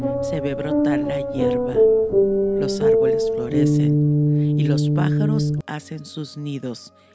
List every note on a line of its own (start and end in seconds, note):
0.00 0.68 C#4
0.68 1.02 D4
1.02 1.37 C#4
1.38 1.73 B3
1.74 2.09 A3
2.11 2.79 G3
2.79 3.49 A3
3.49 5.58 D3